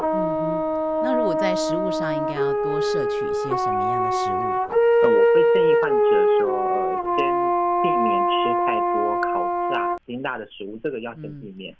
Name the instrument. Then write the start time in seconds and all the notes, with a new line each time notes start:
trombone
0.00 D#4
2.35 G#4
3.50 F#4
4.72 A#4
5.87 G#4
6.45 F#4
7.04 F4